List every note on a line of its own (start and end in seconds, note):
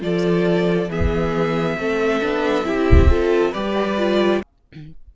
0.00 0.88 F3
0.00 0.88 F4
0.00 0.90 A4
0.00 0.90 D5
0.88 1.76 E3
0.88 1.78 B3
0.88 1.78 G#4
0.88 3.53 E5
1.77 2.22 A3
1.77 2.21 C4
1.77 2.67 A4
2.21 2.65 B3
2.21 2.63 D4
2.63 3.53 C4
2.63 3.08 E4
2.63 3.10 G4
3.09 3.53 F4
3.09 3.51 A4
3.51 4.43 G3
3.51 3.97 G4
3.51 4.39 B4
3.51 4.41 D5
3.97 4.41 F4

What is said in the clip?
ihan semmoista niin kuin, tosi, nämä päiväthän on